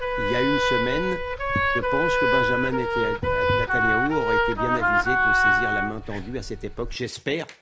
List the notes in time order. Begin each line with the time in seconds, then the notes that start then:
0.00 B4
1.38 C#5
1.82 B4
2.72 A#4
3.22 B4
3.67 F#4
4.09 A#4
4.56 D#4
4.79 F4
5.05 F#4